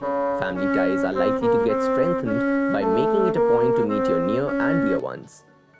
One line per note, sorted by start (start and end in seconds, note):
0.01 0.54 C#3
0.54 1.09 C#4
1.14 1.40 C4
1.40 1.68 A#3
1.68 2.23 C4
2.24 2.80 C#4
2.80 3.34 A3
3.34 3.87 A#3
3.87 4.43 C4
4.45 4.99 C#4